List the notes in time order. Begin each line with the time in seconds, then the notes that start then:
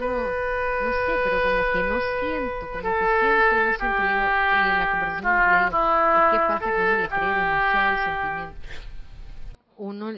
0.00 B4
2.83 A4
3.79 G4
5.23 F4
5.71 E4
6.60 A4
7.10 G4